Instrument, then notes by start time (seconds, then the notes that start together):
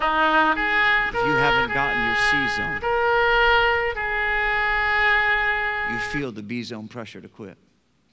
oboe
0.00 D#4
0.55 G#4
1.13 A#4
1.68 G#4
2.81 A#4
3.95 G#4